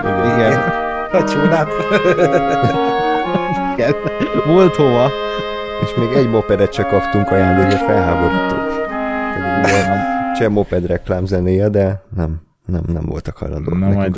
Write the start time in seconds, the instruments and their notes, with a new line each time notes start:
0.00 bassoon D#3, clarinet A#3, oboe G4, flute D#5
1.09 bassoon G3, clarinet D#4, oboe A#4
1.60 bassoon G#3, clarinet G#4, oboe C5
2.15 bassoon C#4, oboe C#5, flute F5
2.68 bassoon A#3, clarinet C#4, flute F#5
2.98 clarinet D#4
3.22 bassoon F3, clarinet F4, flute G#5
3.51 bassoon F#3, clarinet C#4
3.76 bassoon G#3, clarinet G#4, oboe C5, flute D#5
6.72 bassoon C#3, oboe C#5, flute F5
7.25 clarinet C#4, bassoon C#4, oboe G#4
7.54 bassoon C4
7.79 bassoon A#3, oboe A#4
8.06 bassoon G#3
8.31 bassoon F#3, flute D#5
8.61 bassoon D#3
8.86 bassoon G#3, clarinet C4, oboe G#4
9.35 bassoon C#3, clarinet C#4, flute F5
9.94 clarinet C4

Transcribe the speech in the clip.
Igen. Igen. Igen. a tune-up. Igen. Volt hova. És még egy mopedet se kaptunk ajándékba, felháborító. Pedig ugye Nem, cseh moped reklám zenéje, de nem, nem, nem voltak hajlandóak nem majd